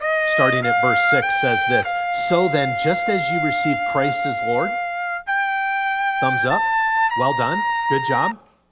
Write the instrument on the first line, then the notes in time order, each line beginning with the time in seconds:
trumpet
0.00 D#5
0.62 F5
1.21 G5
1.84 F5
5.26 G5
6.49 A5
7.10 A#5